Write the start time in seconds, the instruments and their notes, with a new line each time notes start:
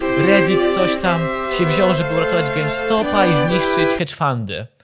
0.00 cello C4, viola E4, violin G4 C5
0.47 viola F4, violin D5
0.78 viola E4
0.99 viola G4, violin C5 E5
1.49 cello B3
1.97 cello A3, viola A4, violin F5
2.99 cello B3, viola D4, violin D5 G5
3.49 cello E4, viola G4, violin B4